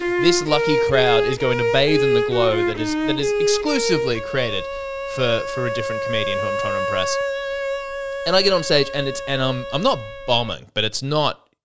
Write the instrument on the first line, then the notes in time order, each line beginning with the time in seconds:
violin
0.00 F4
0.47 A#4
0.91 G#4
1.37 A#4
1.85 G#4
2.31 F#4
2.51 F4
2.76 D#4
3.21 G#4
3.65 A#4
4.13 C#5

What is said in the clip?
This lucky crowd is going to bathe in the glow that is that is exclusively created for for a different comedian who I'm trying to impress. And I get on stage and it's and I'm I'm not bombing, but it's not